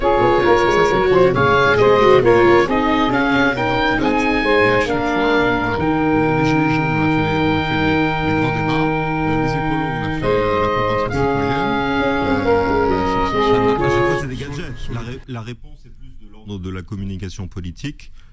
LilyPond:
<<
  \new Staff \with { instrumentName = "oboe" } { \time 4/4 \tempo 4 = 135 cis''2. f''4 | dis''4 cis''4 dis''4 f''4 | g''4 gis''2 f''4~ | f''4 g''2.~ |
g''1~ | g''2. dis''4~ | dis''4 f''2.~ | f''4 dis''2 cis''4 | }
  \new Staff \with { instrumentName = "saxophone" } { \time 4/4 gis'4 ais'4. c''8 cis''4 | c''4 ais'4 gis'2 | ais'4 gis'4 c''4 ais'4~ | ais'1~ |
ais'1~ | ais'2. c''4~ | c''4 gis'2. | ais'2 gis'2 | }
  \new Staff \with { instrumentName = "viola" } { \time 4/4 f'2 fis'4 gis'4~ | gis'8 fis'8 f'4 dis'4 cis'4 | dis'2. d'4~ | d'4 dis'2.~ |
dis'1~ | dis'1~ | dis'4 cis'2.~ | cis'2 c'4 f'4 | }
  \new Staff \with { instrumentName = "tuba" } { \time 4/4 cis'8 b8 ais8 gis8 fis8 f8 cis4 | gis4 ais4 c'4 cis'4~ | cis'4 c'4 gis4 ais4~ | ais4 dis2.~ |
dis1~ | dis2. gis4~ | gis4 cis2 cis'8 c'8 | ais8 gis8 fis4 gis4 cis4 | }
>>